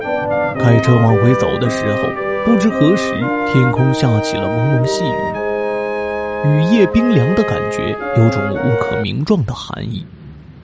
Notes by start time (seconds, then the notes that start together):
0.00 B3 D4 D5 G5
0.30 F5
0.53 C4 D#4 G4 D#5
0.83 F4 A4
1.06 G3 G4 B4 D5
1.59 C4 C5 D#5
2.14 G3 B4 D5
2.68 C4 C5 D#5
3.18 D4 F4 A#4 F5
3.75 D#4 G5
4.82 G3 A#5
5.32 G#3 C5 G#5
6.92 G#4 D#5
7.99 C#4 C#5 F5
8.27 C4
8.54 A#3 A#4 F#5